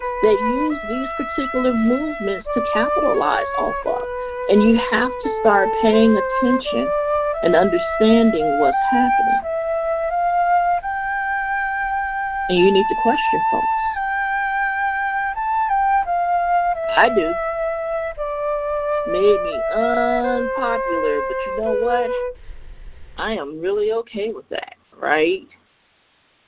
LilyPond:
\new Staff \with { instrumentName = "flute" } { \time 4/4 \tempo 4 = 86 b'4 e''2~ e''8 d''8~ | d''8 cis''4 b'2 a'8~ | a'8 c''4 d''4 e''4. | f''8 g''4 e''4 f''4 g''8~ |
g''2 a''2 | g''2 a''8 g''8 f''4 | e''2 d''2 | e''4 c''2 b'4 | }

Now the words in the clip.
that use these particular movements to capitalize off of. And you have to start paying attention and understanding what's happening And you need to question folks. I do. It's made me unpopular, but you know what? I am really okay with that, right?